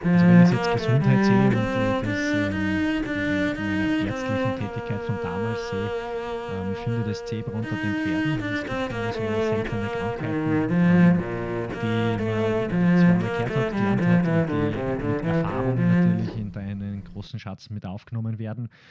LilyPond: \new Staff \with { instrumentName = "cello" } { \time 4/4 \tempo 4 = 118 f4 ais8 a8 g4 c'4 | d'4 dis'4 d'4 dis'4 | c'4 ais2.~ | ais2. dis'4~ |
dis'8 d'8 c'8 ais8 a4 ais4 | dis4 f4 ais,4 ais4 | a4 f4 ais8 a8 g8 f8 | e8 d8 c8 d8 e8 c8 f4 | }